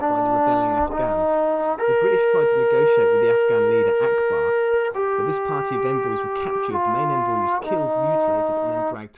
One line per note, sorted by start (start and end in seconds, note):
0.00 0.90 D4
0.91 1.78 D#4
1.78 4.91 A#4
4.94 6.72 G4
6.72 7.61 F4
7.62 8.95 D#4